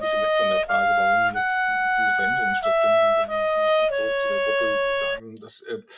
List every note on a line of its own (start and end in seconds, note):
0.00 0.65 D#5
0.68 1.32 F5
1.33 2.62 F#5
2.62 3.26 E5
3.27 3.90 D#5
3.90 5.19 C#5